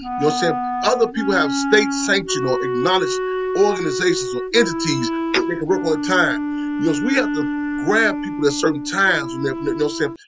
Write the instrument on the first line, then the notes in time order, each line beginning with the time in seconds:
clarinet
0.00 B3
1.12 C#4
2.24 F#4
4.50 E4
5.64 D4
9.03 E4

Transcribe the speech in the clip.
You know what I'm saying? Other people have state sanctioned or acknowledged organizations or entities that they can work on a time. You know, so we have to grab people at certain times when they're, you know what I'm saying?